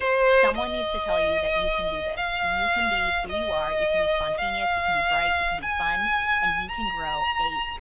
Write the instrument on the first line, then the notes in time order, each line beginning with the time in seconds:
violin
0.00 C5
0.55 D#5
2.16 F5
3.29 D#5
4.37 F5
5.62 G#5
6.68 A#5